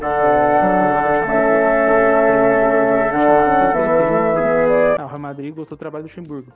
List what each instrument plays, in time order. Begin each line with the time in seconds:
0.00 bassoon D3, horn D4, trumpet A4, flute F#5
0.61 bassoon F#3
0.91 bassoon D3
1.23 bassoon A3, horn C#4, flute E5
3.10 bassoon D3, horn D4, flute F#5
3.44 horn C#4
3.72 bassoon E3, horn B3, flute E5
4.04 horn A3
4.35 horn B3, trumpet G#4
4.68 flute D5